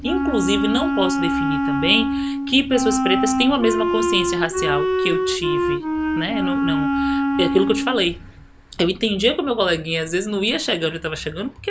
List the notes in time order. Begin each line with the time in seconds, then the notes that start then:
0.00 C#4
2.67 C4
3.58 F4
4.49 F#4
5.39 F4
5.78 D#4
6.28 C#4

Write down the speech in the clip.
Inclusive, não posso definir também que pessoas pretas têm a mesma consciência racial que eu tive, né? Não, não, é aquilo que eu te falei eu entendia que o meu coleguinha às vezes não ia chegando onde estava chegando, porque